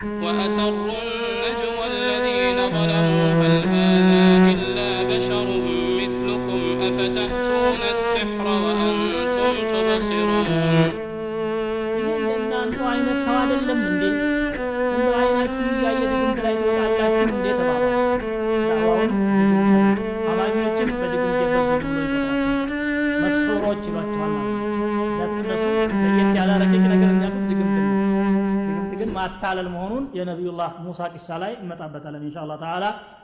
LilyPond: \new Staff \with { instrumentName = "cello" } { \time 4/4 \tempo 4 = 66 gis4 ais4 b4 e4 | fis4 b,2. | b8 ais8 gis4 b8 a8 gis8 e8 | a2 cis'4 d'4 |
b4 c'4 a4 b4 | a4 g4 a4 b4 | cis'4 d'4 gis2 | a8 g8 fis4 g2 | }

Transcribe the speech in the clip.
وأسروا النجوى الذين ظلموا هل هذا إلا بشر مثلكم أفتأتون السحر وأنتم تبصرون ይሄ እንደናንተ አይነት ሰው አይደለም እንዴ እንደው አይናችሁ እያየ ድግምት ላይ ትወጣላችሁ እንዴ ተባባሉ ዳዕዋውን ድግምት አድርገው አማኞችም በድግምት የፈዘዙ ብሎ ይቆጥሯቸዋል መስሑሮች ይሏቸዋል ማለት ነው ምክንያቱም እነሱ ለየት ያለ ረቂቅ ነገር የሚያውቁት ድግምትን ነው ድግምት ግን ማታለል መሆኑን የነቢዩላህ ሙሳ ቂሳ ላይ እንመጣበታለን እንሻ አላህ ተዓላ